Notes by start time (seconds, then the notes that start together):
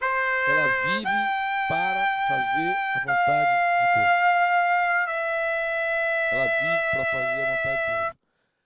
0.01 C5
1.04 G5
3.06 F5
5.07 E5